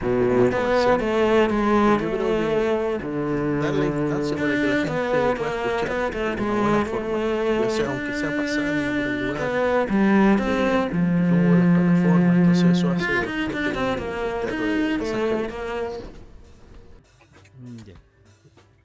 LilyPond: \new Staff \with { instrumentName = "cello" } { \time 4/4 \tempo 4 = 120 b,4 b4 a4 gis4 | a2 d2~ | d8. d'4 b4 ais4 b16~ | b16 a8 gis4 a2 d'16~ |
d'2~ d'8. b4 g16~ | g8. c'4 f2~ f16~ | f2 f'8 dis'8 d'8 c'8 | ais4 dis'4 a4 ais4 | }